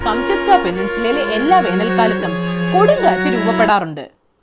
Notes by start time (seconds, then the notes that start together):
0.00 A#3 C#4 F4 A#4
0.74 F4 A#4 C#5
1.11 G#3
1.45 F#3 F#4
1.85 C5
2.21 F3 G#4 C#5
2.95 F#3 F#4 A#5
3.34 E4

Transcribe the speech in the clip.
കംചത്ക പെനിൻസുലയിലെ എല്ലാ വേനൽക്കാലത്തും കൊടുങ്കാറ്റ് രൂപപ്പെടാറുണ്ട്.